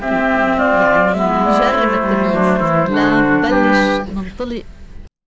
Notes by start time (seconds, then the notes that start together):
0.00 C4 G4 E5
0.57 F4 D5
1.13 G#3 B3 E4 E5
1.44 D5
1.70 A3 C5
2.02 G3
2.30 F#3 D4
2.58 E3 E4
2.88 D3 D4 F#4
3.47 G3 G4 B4